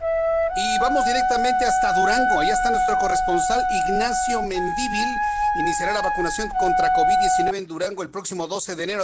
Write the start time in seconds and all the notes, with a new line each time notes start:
0.00 E5
0.49 F#5
4.53 G#5
6.51 F#5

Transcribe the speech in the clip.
Y vamos directamente hasta Durango. Allá está nuestro corresponsal Ignacio Mendíbil. Iniciará la vacunación contra COVID-19 en Durango el próximo 12 de enero.